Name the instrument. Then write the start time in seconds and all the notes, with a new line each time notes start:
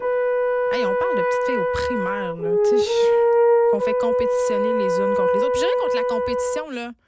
horn
0.00 B4
2.38 G#4
2.86 A#4
3.78 B4